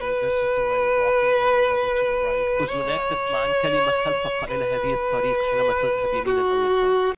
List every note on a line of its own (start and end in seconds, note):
0.00 2.67 B4
2.67 4.47 C#5
4.47 6.25 B4
6.25 7.14 F#4